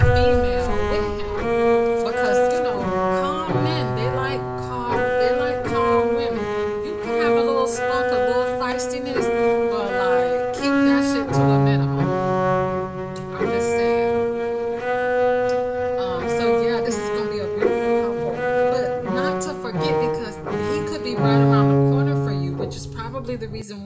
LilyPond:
\new Staff \with { instrumentName = "double bass" } { \time 4/4 \tempo 4 = 85 b4 gis4 ais4 b4 | fis4 b,2 b4 | ais4 gis4 ais4 b4~ | b4 ais4 b4 cis'4 |
cis4 fis2 ais4~ | ais4 b2 ais4 | gis4 ais4 b4 fis4 | dis4 gis4 cis2 | }